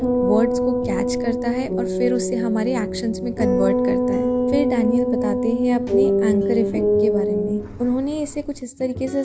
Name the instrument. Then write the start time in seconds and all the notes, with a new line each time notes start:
tuba
0.00 B3
1.68 F#3
3.38 B3
5.88 G3
6.76 G#3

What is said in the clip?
वर्ड्स को कैच करता है और फिर उसे हमारे एक्शंस में कन्वर्ट करता है। फिर डैनियल बताते हैं अपने एंकर इफ़ेक्ट के बारे में। उन्होंने इसे कुछ इस तरीके से